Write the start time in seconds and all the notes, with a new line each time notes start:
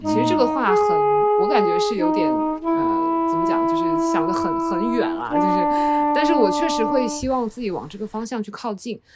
0.00 D#4
0.64 G#4
1.95 D#4
2.59 E4
5.27 D4